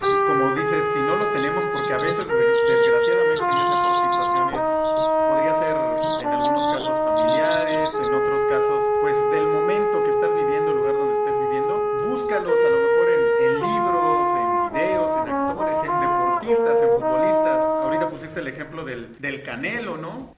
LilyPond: \new Staff \with { instrumentName = "trombone" } { \time 4/4 \tempo 4 = 106 g'4 gis'2. | ais'2 f'2 | dis'2. d'4 | dis'2 gis'2~ |
gis'1~ | gis'2 ais'2 | f'2 dis'4 cis'8 dis'8 | f'4 ais4 dis'2 | }